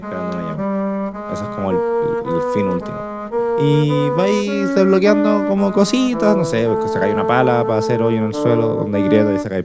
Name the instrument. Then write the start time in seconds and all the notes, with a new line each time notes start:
bassoon
0.02 G#3
0.56 G3
1.12 G#3
1.68 A#3
2.24 B3
2.79 G#3
3.30 A#3
3.87 B3
4.46 C#4
5.03 D4
5.55 G#3
6.11 E3
6.64 A3
8.31 D3
8.91 D4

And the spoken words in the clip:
esperando una llamada. Ese es como el, el- el fin último. Y vais desbloqueando como cositas, no sé, que sacáis una pala para hacer hoyo en el suelo donde hay grietas y sacáis